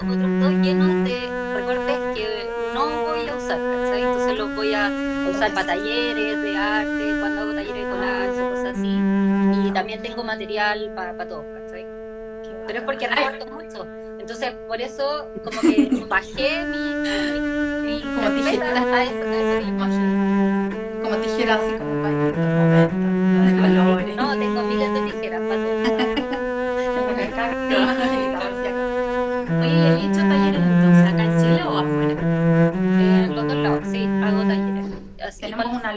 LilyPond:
\new Staff \with { instrumentName = "cello" } { \time 4/4 \tempo 4 = 55 fis4 b4 ais4 b4 | cis'4 d'2 b4 | g4 a2.~ | a2. d'4~ |
d'8 cis'8 b8 a8 g4 a4 | d8 e8 fis4 gis4 a4 | b4 c'4 b4 e8 g8 | f8 e8 d8 e8 fis8 d8 g4 | }